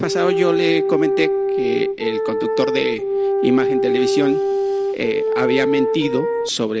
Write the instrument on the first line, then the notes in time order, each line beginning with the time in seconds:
horn
0.00 G4
1.98 A4
2.97 G4
5.00 A4
6.00 A#4